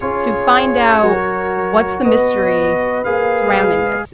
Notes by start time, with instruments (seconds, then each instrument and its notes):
0.00 tuba C#4, trombone F4, horn G#4, trumpet C#5
1.00 tuba F#3, trombone F#4, horn A#4
2.03 tuba B3, horn B4, trumpet D#5
3.04 tuba A#3, trombone G#4, trumpet F5
3.56 tuba G#3